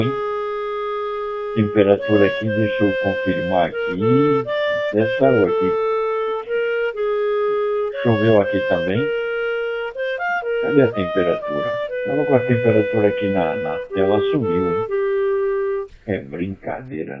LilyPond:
\new Staff \with { instrumentName = "clarinet" } { \time 4/4 \tempo 4 = 121 gis'1 | cis''4 c''2~ c''8 ais'8 | a'4 d''4 c''8 ais'8 a'4~ | a'4 ais'4 gis'2 |
cis''4 c''4 ais'2 | c''8 f''8 ais'4 dis''4 d''4 | b'1 | g'4 a'4 g'2 | }